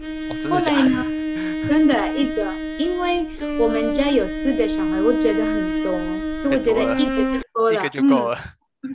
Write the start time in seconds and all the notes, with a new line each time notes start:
0.00 D#4
3.39 D4
4.06 D#4
6.74 C4